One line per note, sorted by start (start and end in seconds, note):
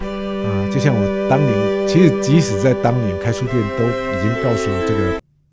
0.00 3.45 G3
0.00 4.33 G4
0.00 3.47 B4
0.00 3.46 D5
3.46 5.19 C4
3.46 4.33 C5
3.46 5.19 E5
4.33 4.76 F#4
4.33 5.19 A4
4.79 5.19 E4